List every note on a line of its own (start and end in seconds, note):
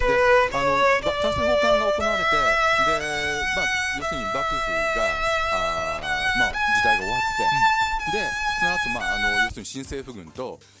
0.00 0.49 B4
0.51 1.01 C#5
1.02 2.00 D5
2.00 3.00 E5
3.00 4.00 F#5
4.01 6.01 E5
6.02 6.52 F#5
6.53 7.00 G#5
7.00 7.99 A5
7.99 8.99 G#5
9.00 9.50 F#5